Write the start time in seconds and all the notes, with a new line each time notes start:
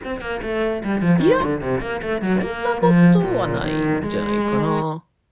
0.04 C4
0.20 A#3
0.42 A3
0.84 G3
1.01 F3
1.20 D#3
1.42 D3
1.61 C3
1.80 A#3
2.02 A3
2.21 F#3
2.41 A#3
2.81 F3
3.22 A#2
3.62 D#3
4.02 G#3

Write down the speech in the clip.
いや、そんなことはないんじゃないかな。